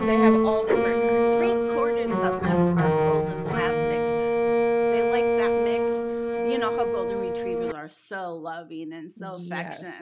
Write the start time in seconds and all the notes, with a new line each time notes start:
0.00 A3
0.73 A#3
2.11 F#3
2.46 F3
2.79 D#3
3.51 A#3